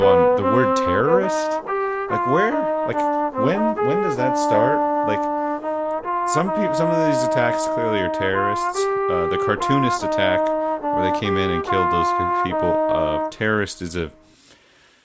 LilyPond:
\new Staff \with { instrumentName = "trombone" } { \time 4/4 \tempo 4 = 144 b4 c'4. b8 dis'4 | g'4 f'4 dis'4 d'4 | c'8 dis'8 gis'4 d'2~ | d'4. dis'4 f'4 dis'8~ |
dis'1 | f'4 g'2 f'4 | dis'2 d'4 g'4 | f'2 dis'2 | }